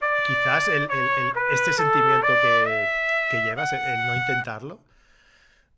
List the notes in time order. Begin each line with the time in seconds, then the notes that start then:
0.01 D5
0.88 C#5
1.35 B4
1.77 A4
2.22 D5
2.65 E5
3.56 F#5